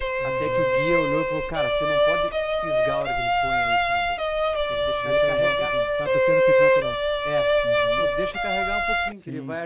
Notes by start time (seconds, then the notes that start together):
0.00 C5
1.54 D5
2.31 D#5
3.04 F5
4.18 D#5
4.55 D5
6.05 C5
6.81 D5
8.34 F5